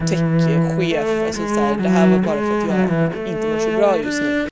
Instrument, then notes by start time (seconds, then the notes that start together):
cello
0.00 E3
0.89 A3
1.35 G#3
1.78 F#3
2.25 G#3
2.69 F#3
2.88 E3
3.14 A3
4.03 D4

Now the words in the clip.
techchef, alltså så här, det här var bara för att jag inte mår så bra just nu.